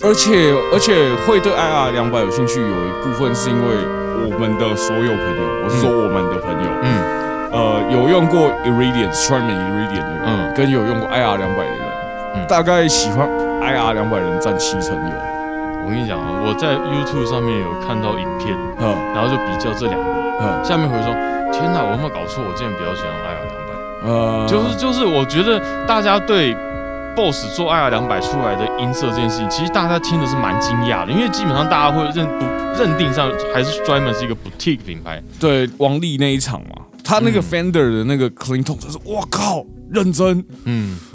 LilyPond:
<<
  \new Staff \with { instrumentName = "flute" } { \time 4/4 \tempo 4 = 56 dis''2 d''4 dis''4 | c''4 d''4 dis''4 f''4 | g''2. f''4~ | f''4 g''2 gis''4 |
ais''4. gis''4 fis''4 f''8~ | f''8 dis''2 e''4.~ | e''2 fis''4 gis''4 | a''4 gis''8 fis''8 e''4 dis''4 | }
  \new Staff \with { instrumentName = "oboe" } { \time 4/4 c''2 ais'2 | c''4. ais'8 a'4 ais'4~ | ais'2 c''2 | ais'2. cis''4~ |
cis''4. c''4 ais'4 gis'8 | ais'8 c''2 cis''4.~ | cis''2 b'2 | cis''4 dis''4 cis''4. c''8 | }
  \new Staff \with { instrumentName = "clarinet" } { \time 4/4 g'4 f'2 g'4 | f'2 dis'4 f'4 | dis'1 | d'4 dis'2 f'4~ |
f'8 fis'8 f'8 dis'4 cis'8 dis'8 f'8 | g'8 gis'2.~ gis'8~ | gis'2 fis'4 e'4~ | e'4 dis'4 e'8 fis'8 gis'4 | }
  \new Staff \with { instrumentName = "bassoon" } { \time 4/4 c'8 ais8 a4 ais8 gis8 g4 | a4 ais4 c'4 d'4 | dis'4. d'8 c'8 ais8 gis4 | ais4 dis4 dis'4 cis'8 c'8 |
ais8 fis4 gis4 ais8 c'8 cis'8~ | cis'8 gis2 cis'4.~ | cis'2 dis'4 e'4 | cis'4 c'4 cis'4 gis4 | }
>>